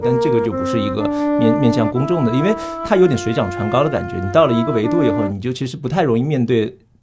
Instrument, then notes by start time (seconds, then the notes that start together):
bassoon
0.00 A#3
0.49 C4
0.97 D4
1.94 E4
2.91 F4
4.36 E4
4.82 D4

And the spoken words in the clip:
但这个就不是一个面面向公众的，因为它有点水涨船高的感觉。你到了一个维度以后，你就其实不太容易面对。